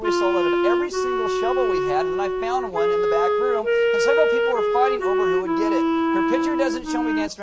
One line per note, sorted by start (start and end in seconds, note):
0.02 0.89 F4
0.89 2.71 F#4
2.73 3.63 G#4
3.63 4.54 A#4
4.54 4.98 G#4
4.98 5.44 F#4
5.44 6.80 E4
6.81 7.26 D#4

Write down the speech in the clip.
we sold out of every single shovel we had, and then I found one in the back room, and several people were fighting over who would get it. Her picture doesn't show me dancing